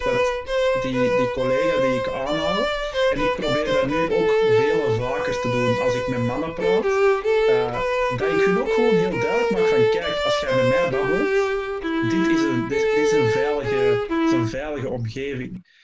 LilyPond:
\new Staff \with { instrumentName = "violin" } { \time 4/4 \tempo 4 = 132 b'4 c''4 b'4 c''4~ | c''4 d''4. c''8 b'8 d''8 | c''8 b'8 a'2 b'4~ | b'2~ b'8 a'8 g'4 |
a'4 b'4 g'4 a'4 | ais'4 a'4 d''4 c''4 | g'2 e'2 | a'2 gis'4 e'4 | }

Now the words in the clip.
Want die, die collega die ik aanhaal, en ik probeer dat nu ook veel vaker te doen als ik met mannen praat, eh, dat ik hun ook gewoon heel duidelijk maak van, kijk, als jij met mij babbelt, dit is een, dit, is een, veilige, een veilige omgeving.